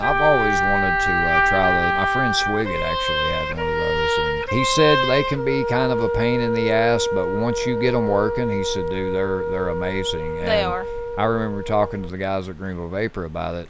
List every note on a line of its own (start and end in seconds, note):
0.00 2.64 G4
2.64 3.54 C5
3.57 4.46 A#4
4.47 5.36 C5
5.36 12.08 A#4